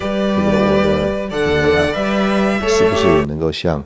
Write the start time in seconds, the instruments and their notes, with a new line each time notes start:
0.00 cello G3, viola G4, violin B4 D5
1.29 cello D3, viola A4, violin D5 F#5
1.92 cello G3, viola B4, violin E5
2.60 cello A3, viola A4, violin C#5
2.93 viola G4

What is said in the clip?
这个我的女儿啊啊是不是也能够像